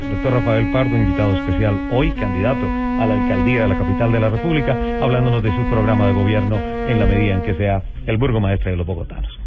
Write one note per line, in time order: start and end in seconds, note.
0.00 2.15 C#4
2.15 4.33 B3
4.34 5.43 A#3
5.44 6.52 B3
6.52 7.61 A#3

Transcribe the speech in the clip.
El doctor Rafael Pardo, invitado especial hoy, candidato a la alcaldía de la capital de la República, hablándonos de su programa de gobierno en la medida en que sea el burgomaestre de los bogotanos.